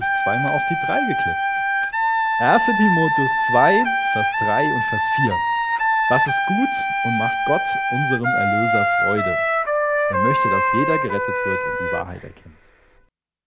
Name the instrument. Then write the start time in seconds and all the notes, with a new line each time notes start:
trumpet
0.00 G5
1.92 A5
3.85 G5
4.32 A5
5.30 A#5
5.79 A5
6.27 G5
8.23 F5
9.16 E5
9.66 D5
10.13 C5
11.09 B4